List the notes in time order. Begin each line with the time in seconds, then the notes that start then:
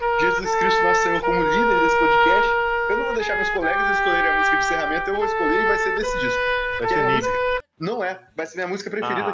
0.00 A#4
0.44 A4
1.22 A#4
3.19 G#4
3.61 G4
5.19 A4
6.02 B4
6.83 A4
7.21 B4